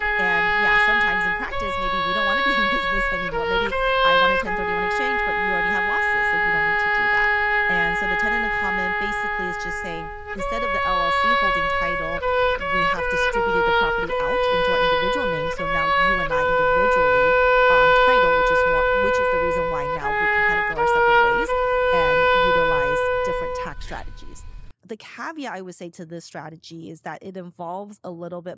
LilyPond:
\new Staff \with { instrumentName = "oboe" } { \time 4/4 \tempo 4 = 81 gis'2 cis''2~ | cis''8 ais'8 c''4 gis'2~ | gis'1~ | gis'2 cis''2~ |
cis''8 b'8 cis''8 b'8 ais'4 b'4~ | b'4 cis''4 b'2~ | b'2. gis'4 | ais'4 b'2. | }